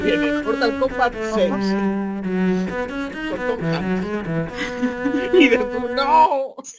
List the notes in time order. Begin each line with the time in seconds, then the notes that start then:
0.00 D4
0.43 C#4
0.90 B3
1.13 A3
1.34 G3
2.23 F#3
2.69 B3
2.89 C#4
3.13 D#4
3.36 B3
3.60 E3
3.80 F#3
4.02 G#3
4.25 E3
4.49 B3